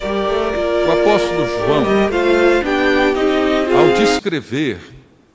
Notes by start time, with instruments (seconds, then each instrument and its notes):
0.00 cello G3, viola G4, violin A#4 D5
0.27 cello A3
0.54 cello A#3, viola F4
1.58 cello A3, viola G4
1.83 cello G3, violin D#5
2.08 cello A3, viola F4, violin C5 F5
2.62 cello B3, viola D4, violin G4 G5
3.14 cello C4, viola D#4, violin D#5
3.66 viola F4, violin G#4 F5
3.95 viola D#4